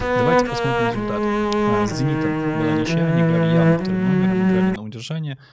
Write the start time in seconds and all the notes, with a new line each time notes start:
0.00 B3
0.45 A#3
0.94 G#3
1.90 D#3
2.88 E3
3.79 F#3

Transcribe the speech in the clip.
Давайте посмотрим результат. А, С «Зенитом» была ничья, они играли явно вторым номером, играли на удержание.